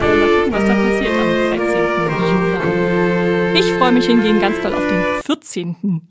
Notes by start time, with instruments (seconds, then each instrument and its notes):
0.00 double bass D4, viola F4, violin A4, trumpet D5
0.50 double bass G3, viola G4, violin A#4, trumpet D#5
1.04 double bass A3, viola F4, violin C5
1.55 double bass A#3, violin A#4, trumpet D5
2.09 double bass D#3, viola G4, trumpet C5
2.57 viola F4, violin A4
2.64 double bass F3
4.17 double bass F4
4.45 double bass E4
4.68 double bass D4, violin B4, trumpet D5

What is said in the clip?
Äh, mal gucken, was da passiert am 13. Juli. Ich freue mich hingegen ganz doll auf den 14.